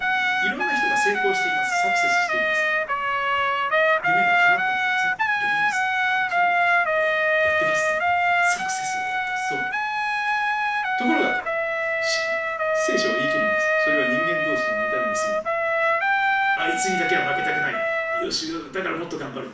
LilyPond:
\new Staff \with { instrumentName = "trumpet" } { \time 4/4 \tempo 4 = 105 fis''4 gis''4 fis''4 f''4 | dis''4 cis''4. dis''8 f''4 | fis''4 gis''4 fis''4 f''4 | dis''2 f''4 fis''4~ |
fis''4 gis''2 fis''4 | e''2 dis''2~ | dis''2. e''4 | g''4 fis''2 e''4 | }